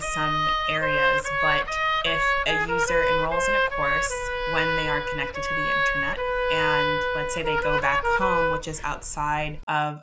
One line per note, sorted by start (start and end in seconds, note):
0.00 0.81 D#5
0.81 1.22 C5
1.23 1.65 C#5
1.66 2.05 D#5
2.05 2.46 C#5
2.46 2.67 G#4
2.68 2.87 A#4
2.87 3.28 B4
3.30 3.70 C5
3.70 4.09 C#5
4.09 5.33 B4
5.33 6.16 C#5
6.16 7.40 B4
7.44 7.62 A#4
7.62 7.81 B4
7.81 8.02 C#5
8.02 8.19 A#4
8.19 8.60 B4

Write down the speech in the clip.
some areas, but if a user enrolls in a course when they are connected to the internet, and let's say they go back home which is outside of,